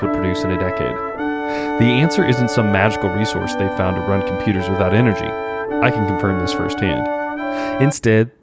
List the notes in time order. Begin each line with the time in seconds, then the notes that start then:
0.00 D4 E4 A4 E5
0.57 C#4
1.14 D4 F#5
2.29 C#4
3.40 B3 B4 G5
4.50 C#4 E4 A4
5.68 D4 F#5
6.24 C#4
6.81 D4 D5
7.37 E4 C#5 G5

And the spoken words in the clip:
would produce in a decade? The answer isn't some magical resource they found to run computers without energy. I can confirm this firsthand. Instead,